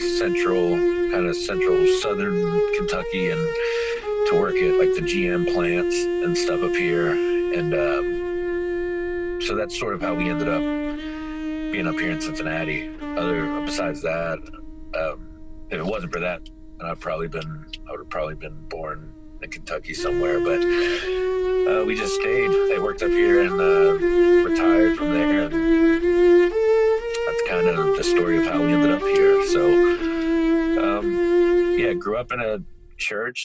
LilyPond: \new Staff \with { instrumentName = "viola" } { \time 4/4 \tempo 4 = 60 f'4. fis'8 gis'4 ais'4 | gis'8 fis'8 f'2.~ | f'2 d'4 dis'4~ | dis'4 d'4 dis'2~ |
dis'1 | f'4 fis'4 g'4 f'8 g'8 | f'8 e'8 d'8 e'8 f'8 a'8 ais'8 a'16 g'16 | f'16 e'16 d'8 g'8 f'8 e'4 f'4 | }